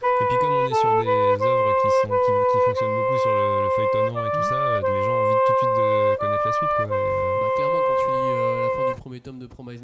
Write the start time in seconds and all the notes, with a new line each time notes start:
0.01 B4
0.69 A4
1.03 B4
1.38 C5
2.08 B4
2.74 C5
4.13 D5
4.81 C5
6.17 D5
6.88 C5